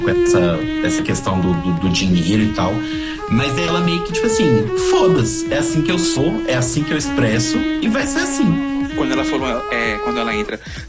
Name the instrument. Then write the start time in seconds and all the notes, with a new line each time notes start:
viola
0.00 F4
0.53 D#4
1.06 C#4
2.13 D#4
3.18 G#4
4.12 A4
4.67 F#4
5.19 E4
6.79 D#4
7.01 C#4
7.29 D#4
7.84 C#4
8.89 D#4
9.40 G#4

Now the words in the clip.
com essa, essa questão do, do, do dinheiro e tal. Mas ela meio que, tipo assim, foda-se, é assim que eu sou, é assim que eu expresso e vai ser assim. Quando ela falou, é, quando ela entra,